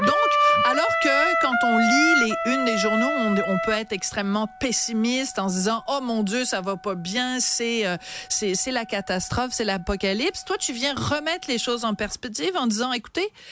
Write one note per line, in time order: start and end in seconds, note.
0.00 0.73 D5
0.73 1.49 E5
1.51 2.27 F5
2.29 3.79 E5
3.79 12.15 F#5